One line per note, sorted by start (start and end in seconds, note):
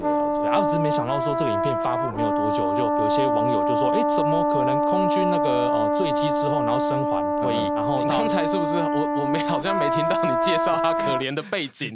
0.00 1.06 D4
1.06 2.13 E4
2.15 9.64 D4
9.64 11.23 E4